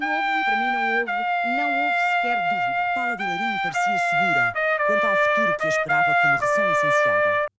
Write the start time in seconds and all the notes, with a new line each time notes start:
0.00 G5
1.06 F5
3.18 G5
3.74 F5
4.54 D#5
4.78 D5
5.59 D#5
5.88 F5
6.40 D5